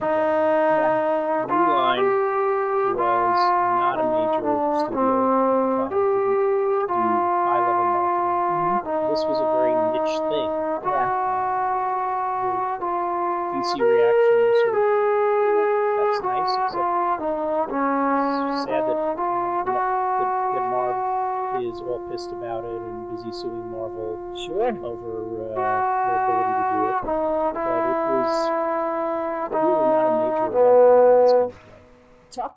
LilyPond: \new Staff \with { instrumentName = "trombone" } { \time 4/4 \tempo 4 = 61 dis'4. f'8 g'4 f'4 | dis'8 d'8 c'4 g'4 f'4~ | f'4 dis'2 fis'4~ | fis'4 f'4 ais'4 gis'4~ |
gis'8 fis'8 f'8 dis'8 cis'4 dis'8 f'8 | fis'2 f'2~ | f'2 fis'4. dis'8 | e'2 dis'4 b4 | }